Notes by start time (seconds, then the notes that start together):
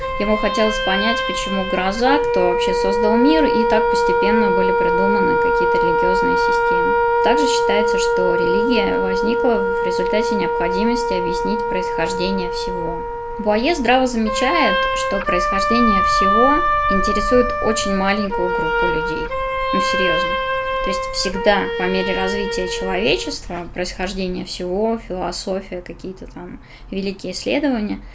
0.00 C5
2.04 A#4
14.24 C5
15.25 D5
18.30 A#4
19.29 C5
21.33 A#4